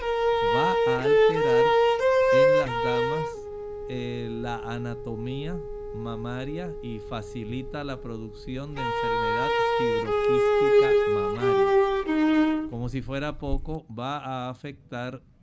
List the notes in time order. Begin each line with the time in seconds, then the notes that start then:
0.00 A#4
1.02 A4
1.34 A#4
1.99 C5
2.67 A#4
3.33 G#4
8.76 A#4
10.05 G#4
11.40 G4
12.05 D#4